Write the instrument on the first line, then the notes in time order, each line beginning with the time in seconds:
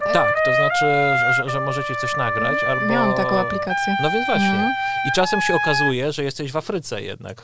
trumpet
0.00 D5
0.34 D#5
0.70 F5
1.46 D5
3.69 G5
5.18 G#5